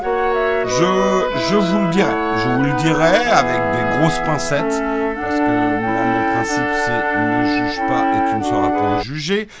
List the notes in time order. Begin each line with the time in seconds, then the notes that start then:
0.00 A#3 F#4 C#5 F#5
0.33 E5
0.64 B3 B4 D#5
1.29 G#3 E4 E5
1.92 A3 C#5 F#5
2.58 B3 D#4 B4
2.93 F#4
3.23 E3 B3 G#4 E5
4.51 A3 C#4 A4
5.14 D4 F#5
5.80 C#4 E4 G5
6.45 D4 F#5
7.75 C#4 E4 G5
8.38 D4 F#4 F#5
8.71 G#4 B4